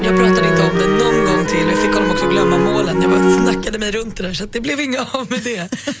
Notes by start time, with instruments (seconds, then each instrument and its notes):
0.00 cello F#3, clarinet F#4, viola A#4, oboe C#5
0.38 cello E3
0.71 cello D#3, clarinet G4, oboe D#5
1.09 oboe C#5
1.44 cello G#3, clarinet D#4, oboe B4
2.17 cello C#3, clarinet F4, viola G#4
2.89 cello F#3, clarinet C#4, viola F#4, oboe A#4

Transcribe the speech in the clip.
Jag pratade inte om det någon gång till. Jag fick honom också glömma målen. Jag bara snackade mig runt det där så att det blev inga av med det.